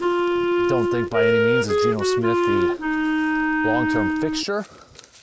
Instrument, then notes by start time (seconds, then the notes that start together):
clarinet
0.00 F4
1.11 A#4
1.66 G#4
1.97 F#4
2.20 F4
2.79 D#4